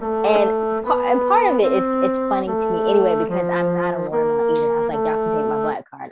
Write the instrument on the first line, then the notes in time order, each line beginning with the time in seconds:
bassoon
0.00 A3
0.83 B3
1.61 C4
2.46 A3
3.28 F3
4.11 A#3
4.91 A3